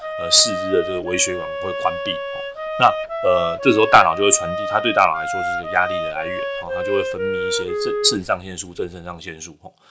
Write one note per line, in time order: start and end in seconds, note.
0.00 1.03 D#5
1.03 2.55 C#5
2.55 3.06 D#5
3.07 3.58 E5
3.58 4.07 C#5
4.07 5.10 D#5
5.12 5.62 F5
5.62 6.14 D#5
6.14 6.65 C#5
6.66 7.16 C5
7.16 7.65 A#4
7.65 8.17 G#4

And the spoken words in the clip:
呃四肢的这个微血管会关闭哦，那。呃，这时候大脑就会传递，它对大脑来说就是个压力的来源，哈，它就会分泌一些正肾上腺素、正肾上腺素，哈，